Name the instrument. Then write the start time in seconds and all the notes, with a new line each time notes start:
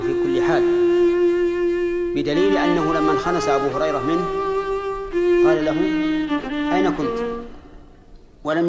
viola
0.00 F4
2.32 D4
2.79 G4
3.23 G#4
3.72 G4
5.12 F4
5.59 D#4
6.28 D4
6.43 C4
6.49 D4
7.01 A#3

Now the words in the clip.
في كل حال. بدليل أنه لما انخنس أبو هريرة منه قال له أين كنت؟ ولم